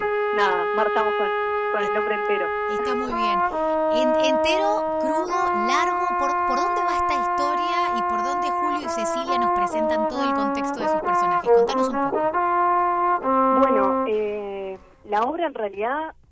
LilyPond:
\new Staff \with { instrumentName = "trombone" } { \time 4/4 \tempo 4 = 136 gis'1~ | gis'2. f'4 | dis'1 | f'1~ |
f'1 | e'4 f'4 dis'4 cis'4~ | cis'8 dis'8 f'4 ais8 c'8 cis'8 dis'8 | f'2 c'2 | }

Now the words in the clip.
nada, marchamos con, con el nombre entero. Está muy bien. entero, crudo, largo, ¿por, ¿por dónde va esta historia y por dónde Julio y Cecilia nos presentan todo el contexto de sus personajes? Contanos un poco. Bueno, eh, la obra en realidad